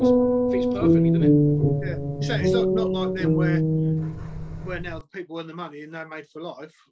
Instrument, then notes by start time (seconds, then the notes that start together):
tuba
0.00 B3
0.81 E3
1.19 D3
1.62 C#3
2.40 F#3
3.19 D#3